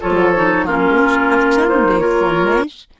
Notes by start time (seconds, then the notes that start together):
0.00 F3 F4 A4 C#5
0.35 D#4
0.65 A#3 C#4 F4 A#4
1.66 D#4 C5
1.98 F4 A#4 C#5